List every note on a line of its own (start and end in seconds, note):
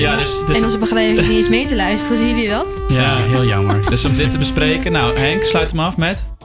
0.00 0.81 G4
0.81 1.61 F4
1.61 2.43 D4
2.47 4.03 G4
4.03 4.84 C4
4.85 5.66 A4